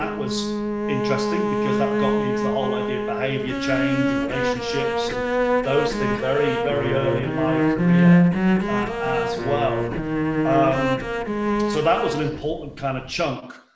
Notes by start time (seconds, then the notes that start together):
0.00 G#3
3.49 C#4
4.32 B3
4.56 A#3
5.12 B3
5.64 A#3
5.92 G#3
6.19 A#3
6.69 A#2
7.24 D#3
7.78 F3
8.34 F#3
8.60 G#3
8.87 A#3
9.37 A#2
9.96 D#3
10.72 C4
11.00 A#3
11.25 G#3
11.78 A#3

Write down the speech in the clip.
that was interesting because that got me into the whole idea of behavior change and relationships and those things very very early in my career uh, as well. Um, so that was an important kind of chunk.